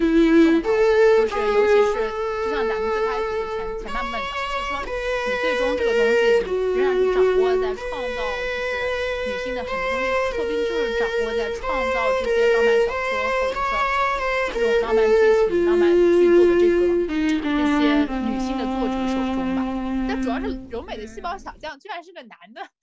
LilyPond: \new Staff \with { instrumentName = "viola" } { \time 4/4 \tempo 4 = 93 e'4 a'4 gis'4 a'4~ | a'2 cis''4. b'8~ | b'4 ais'4 fis'2 | b'2. c''4 |
ais'2 c''4 ais'4 | c''4 cis''4 c''8 ais'8 a'4 | f'2~ f'8 dis'8 d'4 | c'1 | }